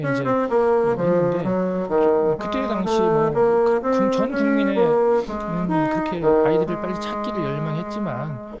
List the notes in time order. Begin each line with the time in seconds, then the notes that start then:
0.03 C#4
0.24 C4
0.49 A#3
0.96 F3
1.43 F#3
1.88 D#3
2.37 G#3
2.83 A3
3.33 A#3
3.81 C4
4.30 C#4
4.74 A#3
5.27 G#3
5.68 D#4
6.21 D#3
6.66 G#3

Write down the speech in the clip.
이제 어 했는데 좀 그때 당시 뭐전 그 국민의는 그렇게 아이들을 빨리 찾기를 열망했지만